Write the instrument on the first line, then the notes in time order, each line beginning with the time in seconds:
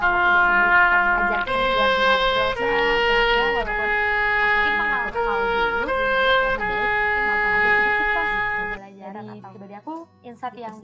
oboe
0.00 F4
1.46 C5
2.55 A#4
3.65 G#4
5.14 A#4
5.86 C5
6.59 G#4